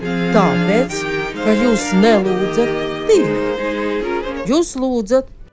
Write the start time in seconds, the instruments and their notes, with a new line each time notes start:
0.00 cello F3, viola C4, violin G#4 F5
0.44 viola D4
0.88 cello D#3, viola D#4, violin G4 G5
1.33 cello G#3, violin C5 F5
1.77 cello A#3, viola D4, violin A#4
2.02 violin F4
2.21 cello D#3, viola A#3, violin G4 D#5
3.12 cello G#3, viola G#3, violin D#4 C5
3.37 cello A#3
3.57 cello G#3, viola D#4, violin G#4
4.00 cello C#4, viola F4, violin A#4
4.23 cello A#3, viola C#4, violin C5
4.36 violin C#5